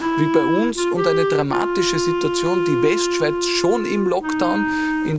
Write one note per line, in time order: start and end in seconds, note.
0.00 0.73 E4
0.75 0.95 F4
0.95 1.44 G4
1.50 4.20 F4
4.20 5.16 D#4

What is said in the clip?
wie bei uns und eine dramatische Situation. Die Westschweiz schon im Lockdown, in